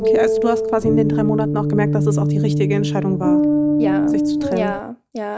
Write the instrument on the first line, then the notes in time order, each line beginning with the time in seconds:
tuba
0.00 A3
0.84 D3
3.21 D4
4.40 C#4